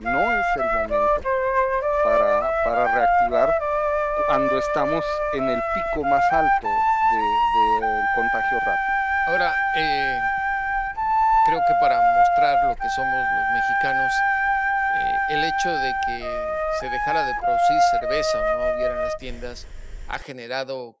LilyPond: \new Staff \with { instrumentName = "flute" } { \time 4/4 \tempo 4 = 100 f''4 e''8 d''8 c''4 d''4 | e''8 f''16 g''16 f''8 e''8 d''2~ | d''4 e''4 f''8 g''8 a''4 | ais''4 g''2.~ |
g''2~ g''16 a''4 f''8.~ | f''4~ f''16 g''2~ g''8.~ | g''2. dis''4 | gis''4 f''4 dis''2 | }